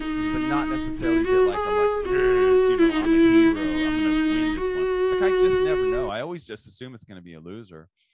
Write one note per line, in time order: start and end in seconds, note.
0.00 1.01 D#4
1.02 1.25 E4
1.25 1.50 F#4
1.53 2.04 G#4
2.05 2.78 F#4
2.78 2.90 E4
2.90 3.02 D#4
3.04 3.55 E4
3.55 4.56 D#4
4.56 6.09 F#4